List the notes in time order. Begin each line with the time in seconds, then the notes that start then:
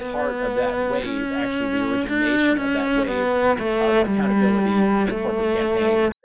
0.00 B3
1.04 C#4
2.08 D4
2.57 C#4
3.06 B3
3.59 A3
4.05 G3
5.09 A3